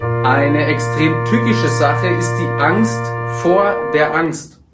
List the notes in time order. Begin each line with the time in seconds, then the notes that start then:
0.00 A#2 F4 A#4 D5
3.46 A#3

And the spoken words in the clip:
Eine extrem tückische Sache ist die Angst vor der Angst.